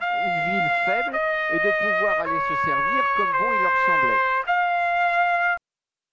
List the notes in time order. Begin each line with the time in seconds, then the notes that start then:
0.00 F5
1.12 D#5
2.25 C#5
3.32 C5
4.46 F5